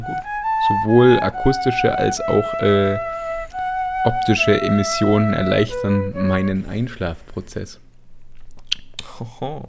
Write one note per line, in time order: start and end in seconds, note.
0.00 0.22 F#5
0.23 0.42 G#5
0.42 0.86 A5
0.86 1.30 G#5
1.31 2.16 F#5
2.16 3.48 E5
3.51 4.36 F#5
4.36 5.68 E5
5.68 6.12 B4
6.13 6.57 C#5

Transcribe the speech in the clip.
gut. Sowohl akustische als auch äh, optische Emissionen erleichtern meinen Einschlafprozess.